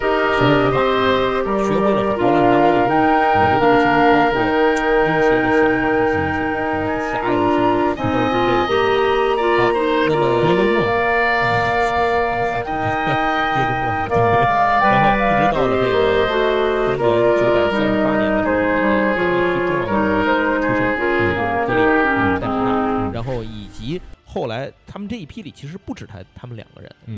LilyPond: <<
  \new Staff \with { instrumentName = "flute" } { \time 4/4 \tempo 4 = 83 dis''2 d''4 f''4 | g''4 f''4 g''2~ | g''4. gis''8 ais''4 gis''4 | ais''2. f''4~ |
f''4. g''2 f''8~ | f''8 g''8 f''8 dis''2 d''8~ | d''8 dis''4 c''4 cis''4. | c''4 ais'2 gis'4 | }
  \new Staff \with { instrumentName = "oboe" } { \time 4/4 ais'4 c''4 ais'2~ | ais'1~ | ais'2. dis''4~ | dis''4 d''8 c''8 d''2~ |
d''4. dis''2 d''8~ | d''4. c''2 ais'8~ | ais'4. gis'2 ais'8~ | ais'8 gis'4. g'4 dis'4 | }
  \new Staff \with { instrumentName = "clarinet" } { \time 4/4 g'2. f'4 | dis'4 d'4 dis'2~ | dis'2 f'4 dis'8 f'8 | g'4 f'8 dis'8 f'4 ais'4~ |
ais'1~ | ais'8 b'4 g'4 fis'4 f'8~ | f'8 dis'2 f'4 dis'8~ | dis'4 f'8 ais8 dis'8 cis'8 c'4 | }
  \new Staff \with { instrumentName = "bassoon" } { \time 4/4 dis'8 d'8 c'4 g4 d'4 | dis'4 ais4 dis2~ | dis4 dis'4 d'4 c'4 | ais1~ |
ais4. dis'2 ais8 | gis8 g4 c'8 ais8 a4 ais8 | gis8 g4 gis8 g8 f4 g8 | gis4 cis4 dis4 gis,4 | }
>>